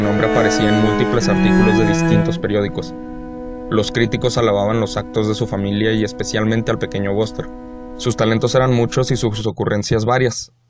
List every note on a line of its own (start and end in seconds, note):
0.00 0.59 A3
0.00 1.18 D#4
0.00 9.41 B4
0.00 1.19 F#5
0.59 1.18 G#3
1.20 1.78 F#3
1.20 2.36 E4
1.20 2.37 G#5
1.78 2.37 E3
2.36 9.41 B3
2.36 9.41 D#4
2.36 9.41 F#5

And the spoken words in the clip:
nombre aparecía en múltiples artículos de distintos periódicos. Los críticos alababan los actos de su familia y especialmente al pequeño Buster. Sus talentos eran muchos y sus ocurrencias varias,